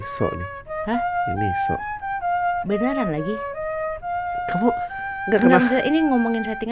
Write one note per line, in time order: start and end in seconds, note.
0.00 0.65 C#5
0.66 0.88 D#5
0.91 1.35 F5
1.35 1.77 G5
1.77 2.00 G#5
2.00 2.20 G5
2.20 2.65 F5
2.67 3.12 D#5
3.15 3.54 C#5
3.54 3.98 D#5
4.01 4.88 F5
4.88 6.66 G5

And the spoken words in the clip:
sok nih. Hah? Ini sok. Beneran lagi Kamu nggak Enggak, maksudnya ini ngomongin setting